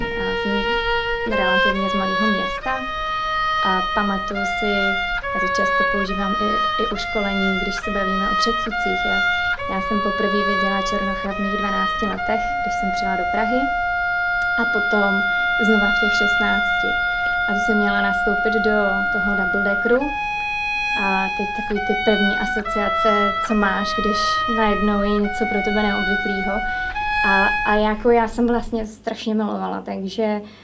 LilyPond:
\new Staff \with { instrumentName = "oboe" } { \time 4/4 \tempo 4 = 69 ais'4. c''8 cis''4 dis''4~ | dis''4 f''4 cis''4 dis''4 | f''4 dis''4 f''4 cis''4~ | cis''4 dis''4 f''2~ |
f''1~ | f''2. gis''4~ | gis''4 fis''4 e''4 dis''4~ | dis''4 fis''2 gis''4 | }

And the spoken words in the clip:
Já jsem relativně z malého města a pamatuju si, já to často používám i, i u školení, když se bavíme o předsudcích. Já, já jsem poprvé viděla Černocha v mých 12 letech, když jsem přijela do Prahy a potom znova v těch 16. A to jsem měla nastoupit do toho double deckeru. A teď takový ty první asociace, co máš, když najednou je něco pro tebe neobvyklého. A, a jako já jsem vlastně strašně milovala, takže